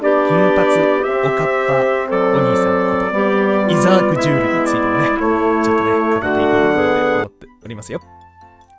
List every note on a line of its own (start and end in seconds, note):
0.00 1.06 B3
0.00 1.03 D4
0.00 2.08 G4
0.00 1.03 D5
1.03 3.10 C4
1.03 2.10 C4
1.03 2.07 E5
2.08 3.12 F#3
2.08 3.11 A4
2.08 4.15 D5
3.10 4.14 G3
3.10 5.17 B3
3.10 3.65 G4
3.65 4.15 F4
4.14 5.17 G#3
4.14 6.21 E4
4.14 4.65 E5
4.65 5.17 D5
5.19 6.21 A3
5.19 6.74 A3
5.19 6.21 C#5
6.21 7.24 D3
6.21 6.73 F#4
6.21 7.24 F#5
6.74 7.24 B3
6.74 7.24 G#4